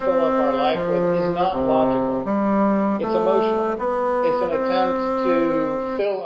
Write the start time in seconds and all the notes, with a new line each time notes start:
0.00 C4
0.73 F3
1.52 C3
2.24 G3
3.02 A3
3.78 B3
4.50 C4